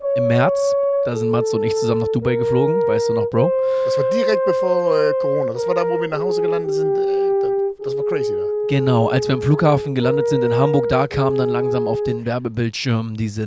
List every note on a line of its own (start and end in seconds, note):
0.00 1.11 C#5
1.12 2.22 A4
2.22 3.32 A#4
3.32 5.55 C5
5.55 6.11 A#4
6.11 6.63 G#4
6.63 7.74 G4
7.79 9.99 G#4
9.99 11.10 A#4
11.10 12.21 G#4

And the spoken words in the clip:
im März. Da sind Mats und ich zusammen nach Dubai geflogen. Weißt du noch, Bro? Das war direkt bevor äh, Corona. Das war da, wo wir nach Hause gelandet sind. Äh, das, das war crazy da. Genau, als wir am Flughafen gelandet sind in Hamburg, da kamen dann langsam auf den Werbebildschirmen diese